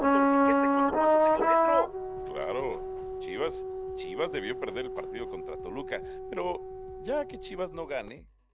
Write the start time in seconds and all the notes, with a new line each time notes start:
0.00 C#4
0.93 D#4
1.40 E4
1.86 F#4